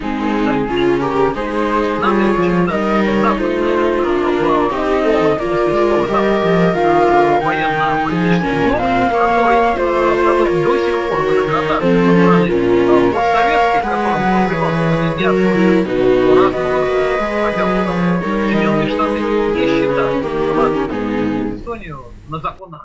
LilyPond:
<<
  \new Staff \with { instrumentName = "flute" } { \time 4/4 \tempo 4 = 89 gis'4. ais'8 c''4 cis''4 | dis''8 cis''8 c''4 ais'4 dis''4 | d''4 dis''4 f''4 g''4 | gis''4 f''4. c''4 cis''8~ |
cis''4. c''4 ais'4 f''8~ | f''8 fis''4 cis''2 b'8~ | b'8 dis''2 cis''4 dis''8 | b'8 ais'8 b'4 ais'4 gis'4 | }
  \new Staff \with { instrumentName = "viola" } { \time 4/4 dis'4 f'8 g'8 gis'2 | ais'4 f'2 g'8 a'8 | ais'1 | gis'8 ais'8 c''8 cis''4 c''4 ais'8~ |
ais'4. a'4 f'4 cis''8~ | cis''8 b'2 ais'4 fis'8~ | fis'8 b'2~ b'8 ais'4 | gis'2 g'4 dis'4 | }
  \new Staff \with { instrumentName = "viola" } { \time 4/4 c'4 cis'4 dis'4 f'4 | dis'2 d'4 dis'4 | f'4 g'4 f'4 dis'4~ | dis'8 cis'8 c'8 ais4 f'4.~ |
f'8 fis'8 dis'8 c'8 cis'16 dis'16 cis'4 ais'8~ | ais'8 gis'2 fis'8 e'8 dis'8~ | dis'8 fis'4 gis'4. dis'4~ | dis'4 e'8 cis'8 ais8 b16 cis'16 b4 | }
  \new Staff \with { instrumentName = "cello" } { \time 4/4 gis4 cis4 gis4 g8 f8 | g4 a4 ais4 c'4 | ais8 gis8 g8 f8 dis8 d8 dis4 | f8 ais,4 ais4 a4 ais8~ |
ais8 dis4 f4 ais,4 ais8~ | ais8 gis8 fis8 e4 fis4 b,8~ | b,8 b8 ais8 gis8 fis8 f8 g4 | gis4 cis4 dis4 gis,4 | }
>>